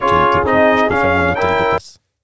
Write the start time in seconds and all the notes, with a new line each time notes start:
0.00 C#4 F4 G#4 C#5
0.44 C4 D#4 D#5
0.90 C#4 F5
1.35 E4 A#4 G5